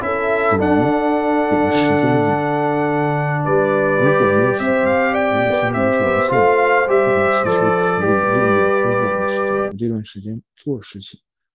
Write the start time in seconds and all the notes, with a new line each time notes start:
0.00 C#4 E4 A4 E5
0.58 D4 F#5
1.73 D3
3.44 G3 B4 D5
4.04 G4
4.59 C4 C5 E5
4.86 F5
5.12 D5 G5
5.49 B3
5.73 C4 C5 E5
6.02 B3
6.27 A3 F4 F5
6.87 G3 G4 E5
7.44 F3 A4 D5
8.00 G3 G4 B4